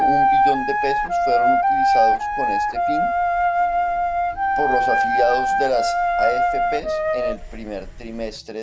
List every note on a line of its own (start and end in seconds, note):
0.00 0.52 G5
0.52 1.07 G#5
1.08 1.62 F5
1.62 2.17 G5
2.18 2.73 G#5
2.73 4.35 F5
4.35 5.71 G5
5.71 6.80 F5
6.82 7.37 D#5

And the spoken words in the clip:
un billón de pesos fueron utilizados con este fin por los afiliados de las AFPs en el primer trimestre